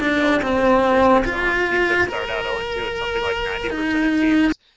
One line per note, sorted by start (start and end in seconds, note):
0.00 0.41 D4
0.41 1.24 C4
1.25 2.07 F4
2.07 3.70 A#4
3.70 4.52 D#4